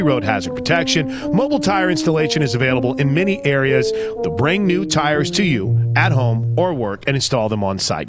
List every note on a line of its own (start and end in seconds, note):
0.00 0.22 D4
0.22 0.44 C4
0.44 0.68 B3
0.69 1.18 C4
1.21 1.69 D4
1.69 2.17 D#4
2.17 2.66 A#3
2.67 3.16 C4
3.16 3.65 C#4
3.67 4.16 A3
4.16 4.63 A#3
4.63 5.12 D#3
5.13 5.62 F3
5.64 6.62 A#2